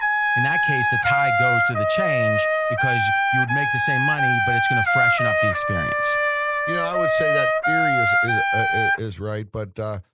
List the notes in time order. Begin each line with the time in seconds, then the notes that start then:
0.00 G#5
1.03 F5
1.74 D#5
2.77 G5
3.47 G#5
4.17 G5
4.86 F5
5.18 D#5
5.53 D5
6.92 D#5
7.62 F5
8.28 G5